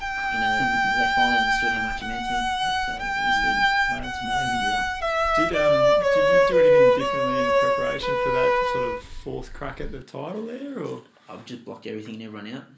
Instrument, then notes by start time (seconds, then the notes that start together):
violin
0.00 G5
2.00 F#5
2.99 G5
4.03 F#5
5.01 E5
5.53 D5
6.02 C#5
6.51 B4
6.99 C#5
8.01 B4